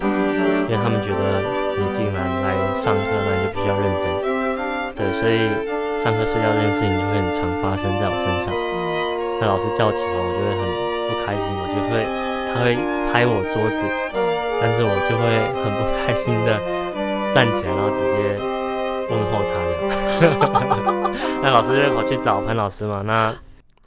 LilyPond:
<<
  \new Staff \with { instrumentName = "violin" } { \time 4/4 \tempo 4 = 85 g'4 d''2 e''4 | f''4 d''4 e''8 f''8 g''4 | f''2. a''4 | b''4 ais''2.~ |
ais''4 gis''2 g''4 | f''4 g''8 f''8 dis''8 d''8 dis''4 | d''4 c''4 dis''4 d''4~ | d''2 c''2 | }
  \new Staff \with { instrumentName = "violin" } { \time 4/4 d'4 g'2. | a'4 g'2 a'4~ | a'2. d''4 | dis''4 cis''2 d''4 |
dis''2 ais'4. c''8 | d''2 c''2 | b'4 g'4 c''2~ | c''4 b'4 g'2 | }
  \new Staff \with { instrumentName = "saxophone" } { \time 4/4 b8 a8 b8 c'8 d'8 b8 c'4~ | c'4 d'4 c'8 d'8 e'4 | d'2. f'4~ | f'1 |
g'2 f'4 dis'4 | ais'8 gis'8 g'2 gis'8 f'8 | d'8 dis'16 f'16 dis'4 g'4 gis'4 | g'4. f'8 dis'2 | }
  \new Staff \with { instrumentName = "bassoon" } { \time 4/4 g8 fis8 g8 a8 b8 g8 c'8 b8 | a4 b4 c'4 cis'4 | d'2.~ d'8 c'8 | ais1 |
dis'8 d'8 c'4 d'4 dis'4 | ais4 b4 c'4 f4 | g4 c4 c'4 f4 | g2 c'2 | }
>>